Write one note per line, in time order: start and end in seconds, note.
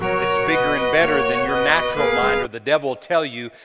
0.00 0.49 F#3
0.00 1.97 F#4
0.00 0.49 A#4
0.00 0.50 C#5
0.49 0.98 B3
0.49 0.98 B4
0.49 1.00 D#5
1.00 1.46 A#3
1.00 1.47 C#5
1.00 1.49 C#5
1.46 1.95 B3
1.46 2.45 B4
1.46 1.96 D#5
1.95 2.19 A#3
1.95 2.45 G#4
1.95 2.45 F5
2.20 2.45 G#3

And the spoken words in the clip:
that's bigger and better than your natural mind or the devil tell you